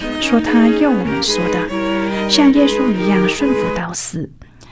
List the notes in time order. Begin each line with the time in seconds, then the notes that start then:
0.00 G#3 B3 D#4 D#5
0.20 A#3 C#4
0.39 B3 D#4 G#4
0.62 C#4
0.83 B3 C#4
1.04 A#3 G4 A#4
1.26 G#3 D#4 G#4 B4
1.67 G3 E4 A#4 C#5
2.09 D#4 D#5
2.31 C#5
2.52 G#3 G#4 B4
2.94 D#3 G4 A#4
3.38 G#3 G#4 B4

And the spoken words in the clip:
说他要我们说的，像耶稣一样顺服到死。